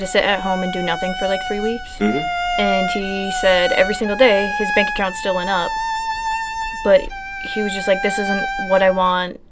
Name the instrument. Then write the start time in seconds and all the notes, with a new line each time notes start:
violin
0.00 F#5
1.99 F5
3.00 F#5
4.04 G#5
5.03 A5
7.09 G5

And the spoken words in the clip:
to sit at home and do nothing for like three weeks. Mhm. And he said every single day his bank account still went up, but he was just like, "This isn't what I want